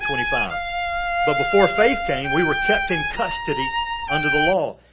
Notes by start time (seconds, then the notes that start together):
0.00 G#5
0.50 F5
2.23 G5
2.89 G#5
3.15 A#5
4.07 G5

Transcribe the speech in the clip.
25. But before faith came, we were kept in custody under the law